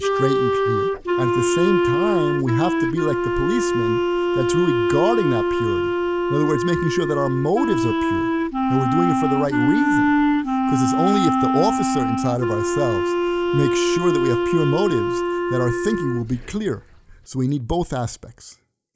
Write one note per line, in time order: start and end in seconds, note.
0.00 0.97 G4
1.05 2.44 F4
2.44 2.92 E4
2.94 7.53 F4
7.53 8.50 E4
8.50 9.47 C4
9.48 10.44 D4
10.44 12.37 C4
12.38 16.25 F4